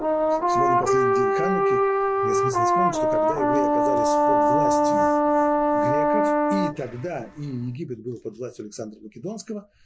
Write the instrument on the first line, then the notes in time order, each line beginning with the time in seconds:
trombone
0.00 D#4
0.40 F4
0.85 G4
2.53 F4
2.93 D#4
3.37 D4